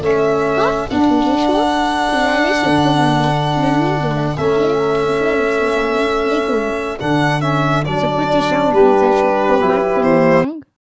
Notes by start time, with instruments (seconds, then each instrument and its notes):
0.00 tuba A3, trombone C#4, saxophone A4, violin E5
0.89 trombone D4, tuba D4, violin F#5
2.62 tuba D3
4.36 tuba A3, trombone C#4, violin E5
6.99 tuba D3, trombone D4, violin F#5
7.40 trombone C#4, violin E5
7.84 tuba F#3, trombone D4, violin D5
8.71 tuba G3, saxophone G4, violin B4
9.61 tuba F#3, trombone E4
10.02 tuba E3, violin C5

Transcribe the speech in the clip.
Quand il faisait chaud, il allait se promener le long de la rivière et jouer avec ses amis les grenouilles. Ce petit chat au visage ovale comme une mangue